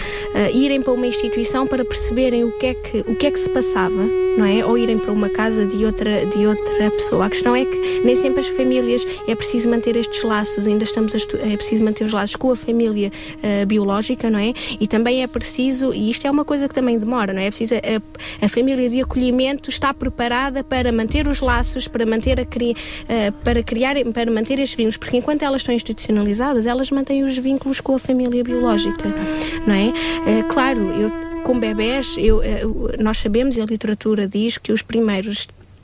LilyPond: \new Staff \with { instrumentName = "viola" } { \time 4/4 \tempo 4 = 59 gis'2. fis'4~ | fis'2 gis'4 fis'4~ | fis'4 gis'2. | dis'1~ |
dis'1~ | dis'1~ | dis'1 | e'8 dis'8 e'2. | }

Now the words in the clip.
ah, irem para uma instituição para perceberem o que é que, o que, é que se passava não é? Ou irem para uma casa de outra, de outra pessoa. A questão é que nem sempre as famílias é preciso manter estes laços, ainda estamos é preciso manter os laços com a família ah, biológica, não é? E também é preciso, e isto é uma coisa que também demora, não é? É preciso a, a família de acolhimento está preparada para manter os laços, para manter a cri, ah, para criar, para manter estes vínculos, porque enquanto elas estão institucionalizadas, elas mantêm os vínculos com a família biológica, não é? Ah, claro, eu com bebés, eu, eh, nós sabemos e a literatura diz que os primeiros